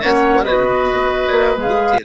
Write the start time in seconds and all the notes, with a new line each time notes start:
0.00 A#3 C#4 C#5 F#5
0.43 B3 F#4 B4 D#5
1.30 A#3
1.56 G#3 G#4 F5